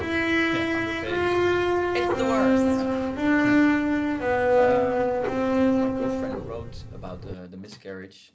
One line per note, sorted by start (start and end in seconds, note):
0.00 1.05 E4
1.05 2.10 F4
2.12 3.16 C4
3.16 4.20 D4
4.20 5.25 B3
5.26 6.32 C4